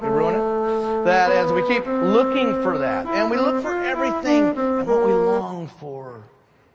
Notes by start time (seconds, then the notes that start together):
0.00 A3
1.24 B3
1.84 C4
3.04 E4
3.32 C4
3.63 F4
3.93 E4
4.25 D4
4.55 C4
4.86 A#3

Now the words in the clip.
You ruin it. That as we keep looking for that. And we look for everything. And what we long for